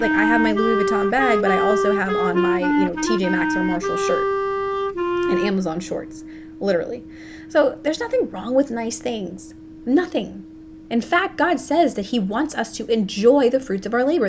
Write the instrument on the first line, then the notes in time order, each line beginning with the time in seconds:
clarinet
0.00 D#4
0.54 G4
1.18 G#4
1.43 G4
2.05 G#4
2.33 F4
2.59 D4
2.93 D#4
3.05 F4
3.21 D#4
3.80 G4
4.94 F4
5.52 D#4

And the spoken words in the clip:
Like I have my Louis Vuitton bag, but I also have on my, you know, TJ Maxx or Marshall shirt and Amazon shorts, literally. So there's nothing wrong with nice things. Nothing. In fact, God says that He wants us to enjoy the fruits of our labor.